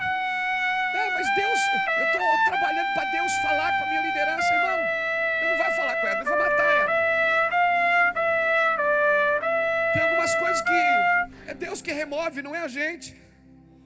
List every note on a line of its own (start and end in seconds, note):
0.00 1.25 F#5
1.25 1.87 G5
1.87 2.18 E5
2.19 2.50 A5
2.52 4.38 G5
4.38 4.67 F5
4.67 6.23 E5
6.25 6.87 D5
6.87 7.49 E5
7.50 8.13 F5
8.15 8.77 E5
8.77 9.39 D5
9.41 10.65 E5
10.65 11.27 F5